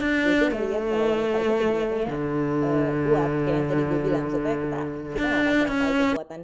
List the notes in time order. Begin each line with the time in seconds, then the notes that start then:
0.00 D4
0.51 A3
2.06 D3
5.17 D4
5.68 C#4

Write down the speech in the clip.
gue tuh ngelihat kalau wanita itu sebenarnya uh, kuat kayak yang tadi gue bilang. Maksudnya kita kita nggak akan pernah tahu kekuatan